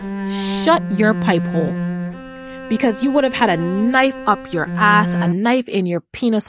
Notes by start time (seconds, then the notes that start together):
0.00 G3
0.69 F3
2.12 C4
4.65 F3